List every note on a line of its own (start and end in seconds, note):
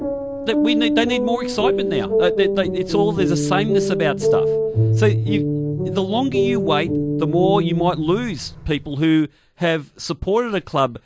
0.00 0.51 C#4
0.51 1.03 D4
1.05 1.58 B3
1.59 2.09 G3
2.09 2.35 A3
2.35 2.61 G3
2.64 2.89 F#3
2.89 3.15 E3
3.16 3.67 D3
3.67 4.19 G3
4.21 4.73 A3
4.74 5.25 A2
5.25 5.78 D3
5.78 6.30 F#3
6.32 6.85 G3
6.87 7.35 D3
7.35 7.88 E3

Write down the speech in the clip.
that we need they need more excitement now. They, they, it's all there's a sameness about stuff. So you, the longer you wait, the more you might lose people who have supported a club